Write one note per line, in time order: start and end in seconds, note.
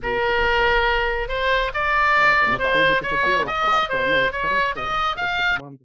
0.02 1.28 A#4
1.28 1.71 C5
1.73 2.58 D5
2.58 3.01 C5
3.02 3.45 C#5
3.46 3.89 D#5
3.89 4.32 C5
4.32 4.75 C#5
4.75 5.16 D#5
5.16 5.59 F5